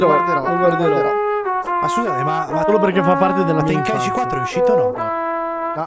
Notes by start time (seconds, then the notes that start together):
0.01 F4
0.44 F#4
0.83 G#4
1.44 F#4
1.66 F4
2.05 F#4
2.51 D#4
2.92 C#4
3.73 F#4
4.52 B3
4.97 E4